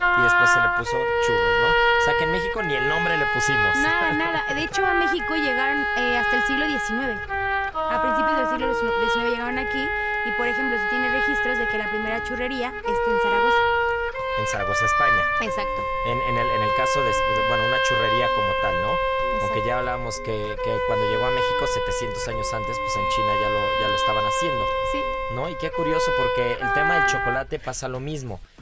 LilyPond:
\new Staff \with { instrumentName = "oboe" } { \time 4/4 \tempo 4 = 70 f'4 ais'2 gis'4~ | gis'4. g'8 gis'2~ | gis'8 g'8 dis'4 ais'4 gis'4~ | gis'2. ais'4~ |
ais'8 c''8 d''4 c''2~ | c''1 | b'2 c''2~ | c''2 b'4 g'4 | }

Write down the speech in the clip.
Y después se le puso churros, ¿no? O sea que en México ni el nombre le pusimos. Nada, nada. De hecho, a México llegaron eh, hasta el siglo XIX. A principios del siglo XIX llegaron aquí y, por ejemplo, se tiene registros de que la primera churrería está en Zaragoza. En Zaragoza, España. Exacto. En, en el, en el caso de, bueno, una churrería como tal, ¿no? Aunque ya hablábamos que, que cuando llegó a México 700 años antes, pues en China ya lo, ya lo estaban haciendo, Sí. ¿no? Y qué curioso porque el tema del chocolate pasa lo mismo,